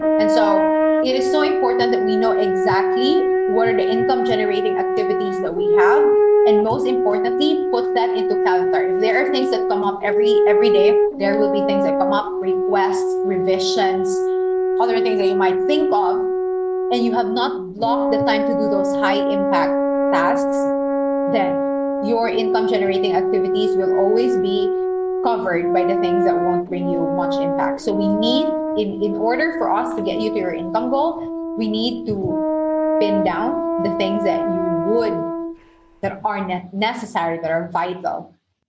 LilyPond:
\new Staff \with { instrumentName = "horn" } { \time 4/4 \tempo 4 = 54 dis'4 fis'2.~ | fis'4 gis'4 fis'2~ | fis'4 gis'4 cis'4 fis'4~ | fis'1 |
cis'1 | fis'2. f'4 | cis'4 dis'4 e'2~ | e'4 dis'4 e'2 | }